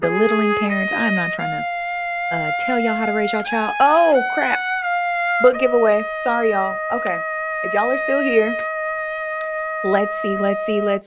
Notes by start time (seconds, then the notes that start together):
0.02 G#4
0.69 D#5
1.39 F5
3.44 G#5
4.14 F#5
4.83 F5
5.53 D#5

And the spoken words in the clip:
belittling parents. I am not trying to uh tell y'all how to raise your child. Oh crap. Book giveaway. Sorry, y'all. Okay. If y'all are still here, Let's see, let's see, let's